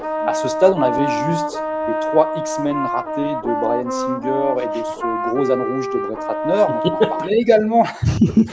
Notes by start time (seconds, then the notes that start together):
0.00 D#4
0.75 D4
1.53 D#4
2.69 F4
3.05 D#4
3.45 D4
3.84 C4
4.21 D4
4.58 D#4
5.00 F4
5.35 G4
6.16 D#4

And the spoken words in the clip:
À ce stade, on avait juste les trois X-Men ratés de Brian Singer et de ce gros âne rouge de Brett Ratner, dont on a parlé également.